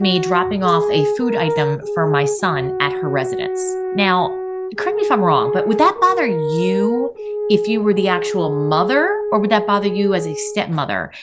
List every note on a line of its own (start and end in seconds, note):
0.00 0.56 F#4
0.61 1.18 G#4
1.18 1.78 A#4
1.81 2.38 G#4
2.38 4.75 F#4
4.75 5.94 G#4
5.95 7.14 A#4
7.15 10.69 G#4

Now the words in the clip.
me dropping off a food item for my son at her residence. Now, correct me if I'm wrong, but would that bother you if you were the actual mother, or would that bother you as a stepmother